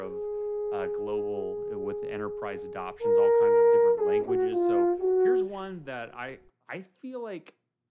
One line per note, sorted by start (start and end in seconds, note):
0.00 3.00 G#4
3.00 3.98 A#4
3.98 4.23 G#4
4.26 4.51 F#4
4.51 4.99 F4
4.99 5.49 F#4